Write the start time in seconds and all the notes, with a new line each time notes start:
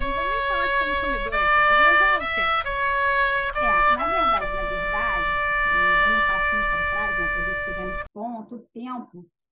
0.00 C#5
1.31 D5
2.19 E5
2.64 C#5
3.54 D5
3.98 E5
4.40 D5